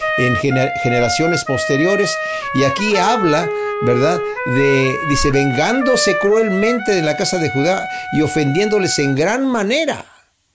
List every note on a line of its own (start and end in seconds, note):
0.00 0.46 D#5
0.50 1.45 F5
1.45 2.41 D#5
2.41 2.78 C#5
2.78 2.90 B4
2.93 3.41 A4
3.41 4.35 G#4
4.35 4.82 B4
4.82 5.31 C#5
5.32 5.80 F#5
5.80 6.28 D5
6.30 6.78 E5
6.78 9.19 F#5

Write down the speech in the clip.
en generaciones posteriores. Y aquí habla, ¿verdad? De, dice, vengándose cruelmente de la casa de Judá y ofendiéndoles en gran manera.